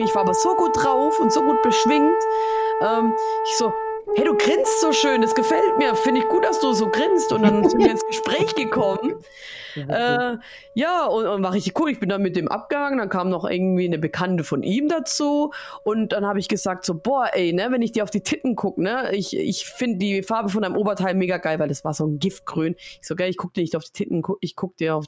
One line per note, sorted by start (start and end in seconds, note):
0.00 4.04 A4
4.07 4.64 G#4
4.64 9.23 A4
9.23 23.07 C#5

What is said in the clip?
ich war aber so gut drauf und so gut beschwingt. Ähm, ich so, hey, du grinst so schön, das gefällt mir, finde ich gut, dass du so grinst und dann sind wir ins Gespräch gekommen. Äh, ja, und, und war richtig cool. Ich bin dann mit dem abgehangen. Dann kam noch irgendwie eine Bekannte von ihm dazu. Und dann habe ich gesagt: so, boah, ey, ne, wenn ich dir auf die Titten gucke, ne, ich, ich finde die Farbe von deinem Oberteil mega geil, weil das war so ein Giftgrün. Ich so, geil, ich guck dir nicht auf die Titten, guck, ich guck dir auf